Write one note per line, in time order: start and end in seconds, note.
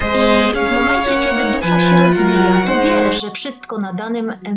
0.00 0.52 G#3
0.00 1.06 G#4
0.00 0.53 C5
0.00 0.52 D#5
0.52 1.06 C#4
0.52 1.61 C#5
0.52 1.06 F5
1.06 1.62 A#3
1.06 1.33 C#4
1.06 1.60 F#5
1.35 1.62 D#4
1.60 2.15 F3
1.60 2.63 F4
1.60 2.14 B4
1.60 2.11 G#5
2.11 2.68 F#3
2.11 2.65 A#4
2.11 3.19 F#5
2.63 3.20 G#3
2.63 3.17 D#4
2.63 3.19 C5